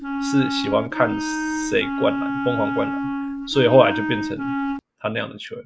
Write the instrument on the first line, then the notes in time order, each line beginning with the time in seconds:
clarinet
0.00 C#4
0.90 D#4
1.77 C#4
3.51 D#4
4.35 C#4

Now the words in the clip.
是喜欢看谁灌篮，疯狂灌篮，所以后来就变成他那样的球员。